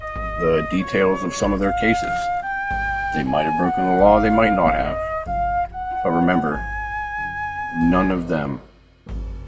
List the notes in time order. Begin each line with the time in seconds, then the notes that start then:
0.00 D#5
0.78 C#5
1.63 F5
2.41 G5
3.25 G#5
3.64 F#5
4.04 F5
4.84 D#5
5.26 F5
5.71 F#5
6.50 G#5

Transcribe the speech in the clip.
the details of some of their cases, They might have broken the law, they might not have. But remember, none of them